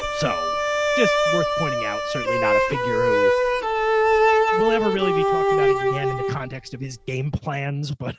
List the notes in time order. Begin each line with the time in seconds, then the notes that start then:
0.00 D5
2.25 C5
2.73 B4
3.62 A4
4.98 G4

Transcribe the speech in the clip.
So just worth pointing out, certainly not a figure who will ever really be talked about again in the context of his game plans, but